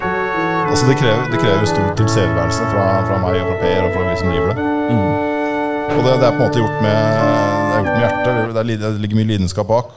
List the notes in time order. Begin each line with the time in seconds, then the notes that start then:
0.00 F#3 F#4 A4 C#5
0.33 E3
0.64 D3 B4
1.28 E3 E4 G#4
1.64 D4
1.95 A2 C#4 E4 A4
3.24 A3 A4 E5
3.58 B3 D4
3.90 C#4 E4
4.22 A3 C#4
4.54 D4 F#5
5.87 D3
6.54 A5
7.16 D4 F4 D5
7.83 B3 D4 G5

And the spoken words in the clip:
Altså det krever, det krever stor tilstedeværelse fra, fra meg og fra Per og fra vi som driver det. Og det, det er på en måte gjort med, det er gjort med hjertet. Det, er, det ligger mye lidenskap bak.